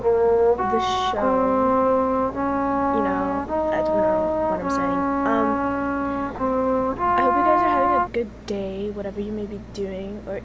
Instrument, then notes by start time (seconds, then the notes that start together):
trombone
0.00 A#3
0.58 F#4
1.20 C4
2.33 C#4
3.47 D#4
4.60 C#4
6.38 C4
6.97 F4